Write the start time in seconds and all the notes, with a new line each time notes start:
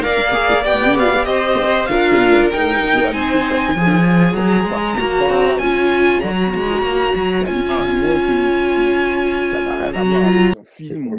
0.00 A#3 A#4 D5 F5
0.32 G#4
0.63 B3 G4 G5
0.98 F5
1.24 C4 C5 D#5
1.85 D4 F4 A#4 F5
2.51 D#4 G5
3.12 C4 C5 G#5
3.73 F3 G#4 C#5
4.34 F#3 A#5
4.64 G#3
4.98 A#3 F#4
5.29 C4
5.58 C#4 F4 G#5
6.20 F#3 F#4 A#5
6.54 G#3
6.82 A#3
7.14 F#3
7.45 C#4 F4 G#5
9.93 F#3 F#4 A#5
10.23 F4